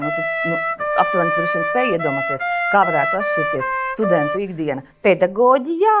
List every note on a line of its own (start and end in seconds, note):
0.00 0.78 E5
0.78 1.98 D5
1.98 2.38 E5
2.39 2.79 F5
2.81 3.19 E5
3.19 3.59 D5
3.59 3.99 C5
4.02 4.42 D5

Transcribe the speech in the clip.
Nu, tu, nu, aptuveni tur šodien spēj iedomāties, kā varētu atšķirties studentu ikdiena pedagoģijā